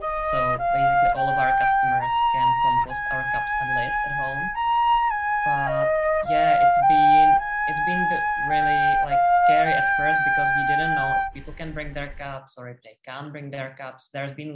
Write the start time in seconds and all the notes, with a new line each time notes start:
0.00 D#5
0.58 F5
1.16 G5
2.00 A#5
2.88 G#5
4.54 A#5
5.10 G#5
5.66 D#5
6.25 F5
6.81 G5
7.38 G#5
8.49 G5
9.08 F5
9.64 G5